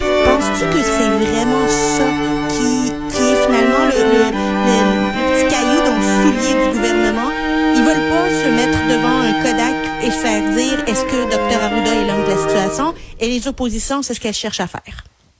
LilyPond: <<
  \new Staff \with { instrumentName = "violin" } { \time 4/4 \tempo 4 = 149 d''4 e''2 fis''4~ | fis''2.~ fis''8. d''16~ | d''8. e''4 fis''4 g''4~ g''16~ | g''1~ |
g''8. f''4 g''2~ g''16~ | g''1~ | g''1 | f''2 dis''2 | }
  \new Staff \with { instrumentName = "violin" } { \time 4/4 fis'4 b'8 g'8 a'2~ | a'2.~ a'8. g'16~ | g'4.~ g'16 a'4 b'4~ b'16~ | b'8. c''4 d''4 b'4 c''16~ |
c''8. ais'2.~ ais'16~ | ais'1~ | ais'2. c''4~ | c''4 ais'2. | }
  \new Staff \with { instrumentName = "viola" } { \time 4/4 d'2 cis'4 d'4~ | d'1~ | d'8. c'2 d'4~ d'16~ | d'8. dis'4 d'2 dis'16~ |
dis'8. f'4 dis'2~ dis'16~ | dis'1~ | dis'1~ | dis'4 d'4 g'2 | }
  \new Staff \with { instrumentName = "cello" } { \time 4/4 b8 a8 g8 e8 a4 d4~ | d2.~ d8. b16~ | b8. c'4 a4 g4~ g16~ | g8. c'4 b4 g4 c'16~ |
c'8. d'4 dis'2 dis16~ | dis1~ | dis4 dis'4. d'8 c'8 ais8 | gis4 ais4 dis2 | }
>>